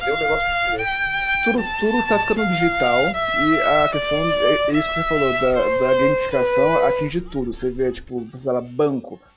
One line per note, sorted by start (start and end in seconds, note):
0.00 0.78 F5
0.78 1.56 G5
1.57 2.36 A5
2.37 3.14 F5
3.14 3.92 E5
3.92 4.71 D5
4.73 5.52 E5
5.54 6.31 C5
6.31 7.10 B4